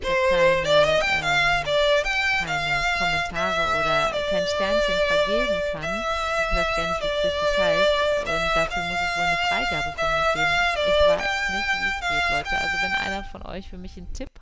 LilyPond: \new Staff \with { instrumentName = "violin" } { \time 4/4 \tempo 4 = 145 c''4. d''8 dis''8 g''8 f''4 | d''4 g''4 f''2 | e''2 d''2~ | d''2 e''2~ |
e''4 d''2. | e''4 f''2. | e''4 f''4 d''4 g''4~ | g''4 f''4 g''2 | }